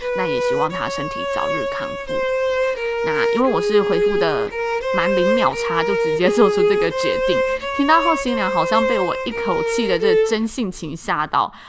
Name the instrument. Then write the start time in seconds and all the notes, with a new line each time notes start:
violin
0.00 B4
0.69 C#5
2.07 C5
2.75 A#4
3.45 G#4
4.51 A#4
4.81 C5
5.52 A#4
6.22 G#4
6.90 C5
7.59 C#5
8.25 C5
9.30 A#4
9.99 A4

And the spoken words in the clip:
那也希望他身体早日康复。那因为我是回复的。蛮零秒差就直接做出这个决定，听到后新娘好像被我一口气的这真性情吓到，